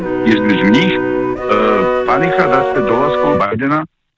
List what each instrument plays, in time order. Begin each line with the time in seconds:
0.00 cello B2, clarinet D#4, horn F#4, flute B4
1.34 cello B3, clarinet F#4, horn B4, flute D#5
2.06 cello A#3, horn C#5, flute F#5
2.73 cello B3, horn B4, flute D5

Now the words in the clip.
između njih panika da će dolaskom Bajdena